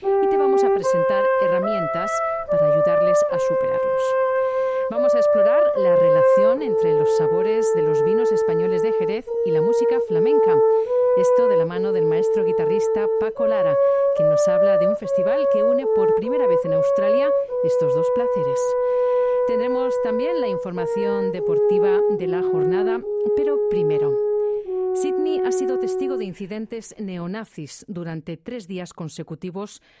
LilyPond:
\new Staff \with { instrumentName = "horn" } { \time 4/4 \tempo 4 = 73 g'4 c''4 e''4 d''4 | c''2 d''4 c''4 | a'2.~ a'16 ais'8.~ | ais'16 a'4 b'4 a'4.~ a'16~ |
a'16 cis''4 d''4 cis''4 a'8 b'16~ | b'16 cis''4 b'2~ b'8.~ | b'4~ b'16 ais'8. gis'4 fis'4 | gis'2 fis'2 | }